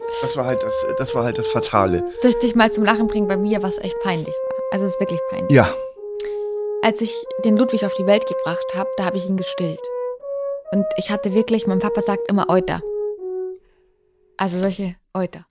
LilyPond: \new Staff \with { instrumentName = "horn" } { \time 4/4 \tempo 4 = 141 ais'4 c''4. ais'8 a'4 | f'4 ais'4 gis'2~ | gis'4 ais'4 c''2~ | c''2 gis'2~ |
gis'8 ais'8 c''2.~ | c''2 cis''4 b'4 | cis''4 dis''4 cis''8 b'8 ais'4~ | ais'4 fis'4 gis'4 fis'4 | }